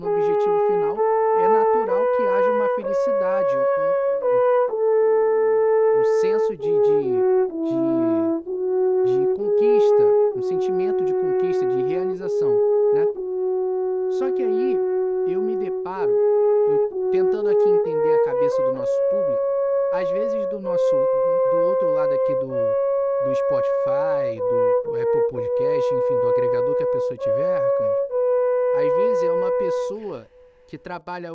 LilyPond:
\new Staff \with { instrumentName = "horn" } { \time 4/4 \tempo 4 = 64 gis'4 a'4 b'4 cis''4~ | cis''8 b'8 a'2 gis'8 fis'8 | e'4 fis'4 gis'4 fis'4~ | fis'4 gis'4 fis'2~ |
fis'4 gis'4 fis'8 gis'8 ais'8 b'16 c''16 | cis''2 c''2 | cis''2 b'8 ais'8 b'4~ | b'4 cis''4 b'2 | }